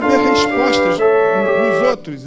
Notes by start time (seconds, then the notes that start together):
0.00 D4 F4 A4 F5
0.49 G4 B4
0.96 A3 A4 C#5 E5
1.44 G4